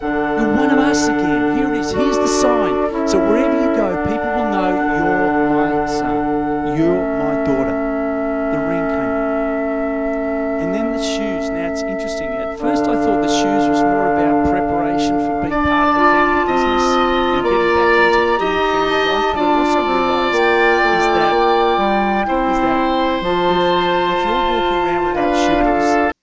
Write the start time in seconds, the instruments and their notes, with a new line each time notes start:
0.00 bassoon D3, clarinet D4, oboe A4, flute F#5
1.90 bassoon D4, clarinet F#4, flute D5
2.90 bassoon C#4, clarinet E4, flute E5
3.87 clarinet D4, bassoon D4, flute F#5
4.86 bassoon D3
6.76 bassoon A3, clarinet C#4, flute E5
12.57 bassoon D3, clarinet D4, flute F5
15.48 bassoon D4, oboe D5, flute A5
15.96 clarinet F4
16.46 bassoon C4, oboe D#5
17.41 bassoon A#3, oboe D5, flute A#5
18.37 bassoon D#4, clarinet G4, oboe D#5
18.89 flute A5
19.35 bassoon D4, clarinet F4, oboe D5
19.85 bassoon C4
20.31 bassoon A#3, flute G5
20.82 bassoon A3
21.29 bassoon A#3
21.77 bassoon G3
22.25 bassoon C4, clarinet E4, oboe C5
23.20 bassoon F3, clarinet F4, flute A5
24.20 bassoon F4
25.14 bassoon D4, oboe B4, flute F5
25.65 oboe A4